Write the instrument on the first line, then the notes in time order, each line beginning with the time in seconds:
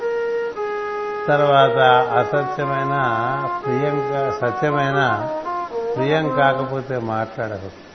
trombone
0.00 A#4
0.55 G#4
1.57 A#4
2.09 G#4
2.33 F#4
2.59 F4
3.62 G#4
4.40 F#4
4.69 F4
4.91 G4
5.07 F4
5.18 D#4
5.44 F4
5.70 A#3
5.95 D#4
6.07 C#4
6.21 C4